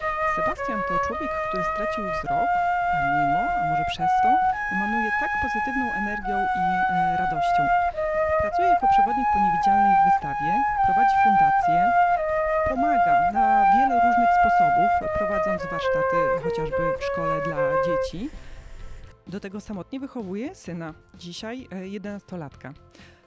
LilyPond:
\new Staff \with { instrumentName = "flute" } { \time 4/4 \tempo 4 = 106 dis''4 cis''4 dis''2 | f''2. fis''4 | gis''2. fis''4~ | fis''4 f''4 dis''4 f''8 g''8 |
gis''4 g''4 gis''4 g''4~ | g''8 f''4 dis''4 f''4 g''8~ | g''8 f''2 dis''4 cis''8 | c''4 ais'8 c''8 cis''4 c''4 | }